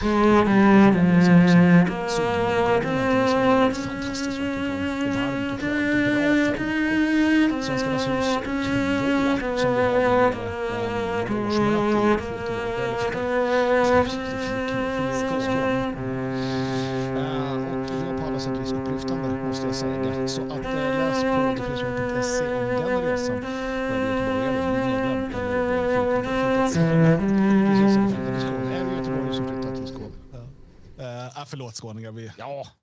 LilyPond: \new Staff \with { instrumentName = "cello" } { \time 4/4 \tempo 4 = 64 gis8 g8 f4 ais4 c'4 | cis'2 d'4 dis'4 | c'4 cis'4 b4 ais4 | gis4 ais4 b4 c'4~ |
c'4 c2.~ | c2 c'4 b4~ | b4 c'2 b4 | c'8 e8 g4 c2 | }